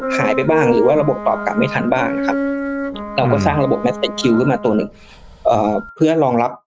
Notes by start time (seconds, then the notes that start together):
0.00 C4
0.46 A#3
0.93 G#3
1.94 C#4
2.92 G#3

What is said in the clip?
หายไปบ้าง หรือว่าระบบตอบกลับไม่ทันบ้างนะครับ เราก็สร้างระบบ message queue ขึ้นมาตัวหนึ่ง เพื่อรองรับ